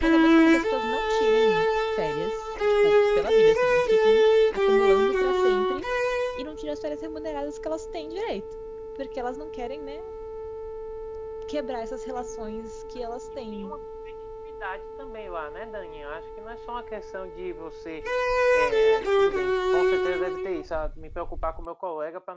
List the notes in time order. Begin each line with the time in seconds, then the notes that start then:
0.01 E4
0.63 A4
2.58 G#4
3.27 A4
3.56 B4
3.87 A4
4.55 G4
5.13 F#4
5.82 B4
6.45 A4
18.06 B4
18.69 A4
19.05 G4
19.34 F#4